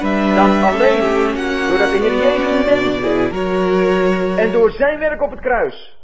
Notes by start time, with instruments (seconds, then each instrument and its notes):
0.00 cello G3, viola D4, violin B4 E5
0.70 cello A3, viola C#4, violin A4
0.99 violin G4
1.34 cello A#3, violin F#4 F#5
1.99 cello B3, viola B3, violin D5
2.34 viola C#4
2.66 cello B2, viola D4
3.02 viola E4, violin G#4
3.30 cello F#3, viola F#4, violin A#4 C#5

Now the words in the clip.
dan alleen doordat de Heer Jezus mens werd en door zijn werk op het kruis